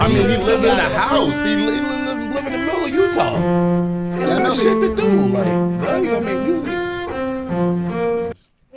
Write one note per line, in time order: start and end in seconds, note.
0.00 0.18 A3
0.20 0.41 B3
0.41 1.04 C4
1.05 1.25 C#4
1.25 2.49 D4
2.49 2.91 E4
2.91 3.33 F4
3.35 4.17 F3
4.17 4.57 C4
4.57 4.98 A3
4.99 5.41 G3
5.42 5.83 F3
5.86 6.03 C4
6.03 6.22 A#3
6.22 6.64 C4
6.66 7.08 F4
7.11 7.49 C4
7.49 7.90 F3
7.90 8.31 A#3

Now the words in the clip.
I mean, he Yeah. live in the house. He, li- li- live, live in the middle of Utah. He don't got know shit to do. Like, duh, he gonna make music. Yeah, I guess.